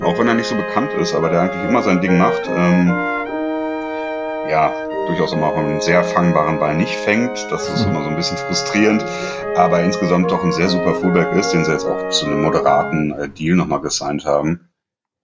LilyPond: <<
  \new Staff \with { instrumentName = "trumpet" } { \time 4/4 \tempo 4 = 147 dis''2. f''4~ | f''4 g''4 gis''4 f''4 | g''1 | ais''4 gis''2.~ |
gis''4. fis''4~ fis''16 f''4~ f''16~ | f''2. dis''4~ | dis''4 cis''4 dis''4 f''4~ | f''4 dis''2 f''4 | }
  \new Staff \with { instrumentName = "horn" } { \time 4/4 c''2. cis''4~ | cis''2 c''4 ais'4~ | ais'1~ | ais'4 c''2.~ |
c''2~ c''8 cis''4.~ | cis''1 | c''4 ais'4 gis'2 | ais'2 gis'2 | }
  \new Staff \with { instrumentName = "trombone" } { \time 4/4 gis'1~ | gis'4 ais'4 dis'4 f'4 | dis'1~ | dis'1~ |
dis'2~ dis'8 gis'4.~ | gis'1~ | gis'4 f'4 dis'4 cis'4~ | cis'2 c'4 gis4 | }
  \new Staff \with { instrumentName = "tuba" } { \time 4/4 gis2. cis'4 | c'4 ais4 c'4 d'4 | dis'1 | g4 gis2.~ |
gis2. cis4~ | cis4. dis8 f8 fis8 gis4~ | gis4 ais4 c'4 cis'4 | ais4 fis4 gis4 cis4 | }
>>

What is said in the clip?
Auch wenn er nicht so bekannt ist, aber der eigentlich immer sein Ding macht. Ähm, ja, durchaus immer auch einen sehr fangbaren Ball nicht fängt. Das ist mhm. immer so ein bisschen frustrierend, aber insgesamt doch ein sehr super Fullback ist, den sie jetzt auch zu einem moderaten äh, Deal nochmal gesigned haben.